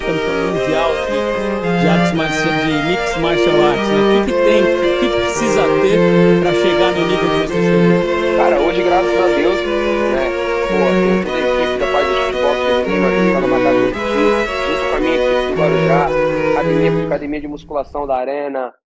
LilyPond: <<
  \new Staff \with { instrumentName = "violin" } { \time 4/4 \tempo 4 = 112 dis''2. f''4 | g''4 f''4 d''4 dis''4 | c''4 d''4 c''2 | d''4 dis''4 c''2 |
d''2. cis''4~ | cis''4 dis''4 e''4 dis''4 | cis''4 b'4 e''2 | dis''4 cis''4 b'2 | }
  \new Staff \with { instrumentName = "violin" } { \time 4/4 ais'4 c''2~ c''8 d''8 | dis''4. d''16 c''16 ais'2 | c''4. ais'4. a'4 | ais'2 a'4 c''4 |
ais'2 b'4 ais'4~ | ais'4 b'4 cis''4 b'4 | ais'4 fis'4 b'4 cis''4 | b'4 ais'4 b'8 ais'8 gis'4 | }
  \new Staff \with { instrumentName = "viola" } { \time 4/4 g'2 gis'2 | ais'2 f'4 g'4 | f'2 g'4 f'4~ | f'4 g'4 f'2~ |
f'1 | fis'1~ | fis'8 e'8 dis'4 gis'4 fis'4~ | fis'2. e'8 dis'8 | }
  \new Staff \with { instrumentName = "cello" } { \time 4/4 dis'8 cis'8 c'8 ais8 gis8 g8 f4 | dis4 ais4. gis8 g4 | a4 ais4 dis4 f4 | ais4 dis4 f4 a4 |
ais2 gis4 ais4 | fis4 b4 ais4 b4 | fis4 b,4 gis4 ais4 | b4 e4 dis4 e4 | }
>>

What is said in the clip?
campeão mundial de, de artes de mixed martial arts, né? O que, que tem, o que, que precisa ter para chegar no nível que você chegou? Cara, hoje, graças a Deus, né? Pô, tenho toda a equipe da parte do Chutebox de Gunima, junto com a Macaco Team, junto com a minha equipe do Guarujá, academia de academia de musculação da arena,